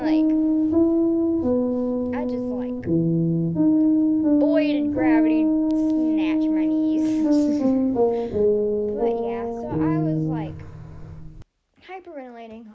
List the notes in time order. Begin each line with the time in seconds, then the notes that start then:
0.00 D#4
0.72 E4
1.42 B3
2.86 E3
3.55 D#4
4.23 D4
4.95 D#4
7.24 D4
7.59 C4
7.94 A#3
8.32 G#3
8.98 A#3
9.71 D#3